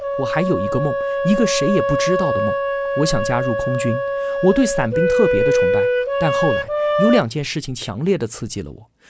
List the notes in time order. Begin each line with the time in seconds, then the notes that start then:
0.00 C#5
4.91 B4
6.06 C#5
6.67 D5